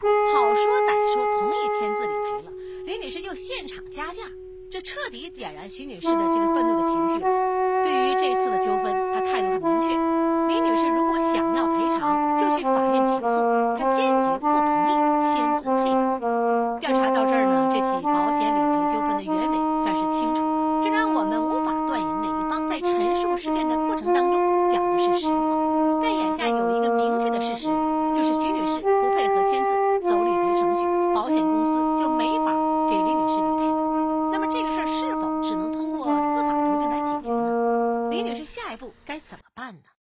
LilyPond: \new Staff \with { instrumentName = "saxophone" } { \time 4/4 \tempo 4 = 50 gis'2 fis'2~ | fis'4 e'4 fis'2 | e'2 d'8 c'8 ais8 c'8 | d'4 c'8 ais8 c'4 d'4 |
dis'2. f'8 dis'8 | f'4 dis'4 ais4 dis'4 | g'4 f'4 dis'2~ | dis'2 d'4 ais4 | }